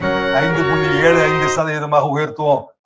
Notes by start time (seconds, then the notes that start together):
0.00 F#3 C#4 A#4 F#5
0.52 F#4 C#5
0.79 F4
1.05 D#4 C5 D#5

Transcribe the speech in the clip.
ஐந்து புள்ளி ஏழு ஐந்து சதவீதமாக உயர்த்துவோம்.